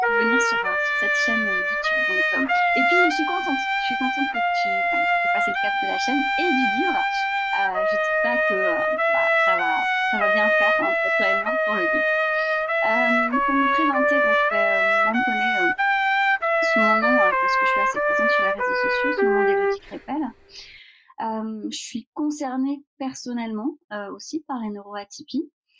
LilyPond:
\new Staff \with { instrumentName = "trumpet" } { \time 4/4 \tempo 4 = 97 ais'4 d''2 dis''4 | f''4 g''2 f''4~ | f''4 g''2.~ | g''8 dis''2 e''4 fis''8~ |
fis''8 dis''4 e''4 dis''4.~ | dis''8 e''4 cis''4 d''4 e''8~ | e''8 fis''4 g''4 e''4 d''8 | c''4 d''4 b'4 g'4 | }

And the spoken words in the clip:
venir sur sur cette chaîne YouTube. Donc et puis je suis contente, je suis contente que tu aies passé le cap de la chaîne et du livre. je ne doute pas que bah, ça va ça va bien faire entre toi et moi pour le livre. pour me présenter, donc ben, on me connaît sous mon nom parce que je suis assez présente sur les réseaux sociaux, sous le nom d'Elodie Crépel. Euh, je suis concernée personnellement euh, aussi par les neuroatypies.